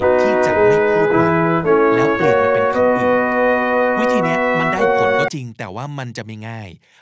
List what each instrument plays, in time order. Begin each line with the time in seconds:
0.00 tuba B3, trombone D#4, horn F#4, trumpet B4
0.53 tuba G#3, horn G#4
1.11 tuba E3, trombone E4
1.63 tuba A3, trombone C#4, horn E4, trumpet C#5
2.19 tuba A#3, trombone F#4, horn C#5
2.72 tuba B3, horn B4, trumpet D#5
4.22 trumpet E5
4.77 tuba A#3, horn C#5, trumpet F#5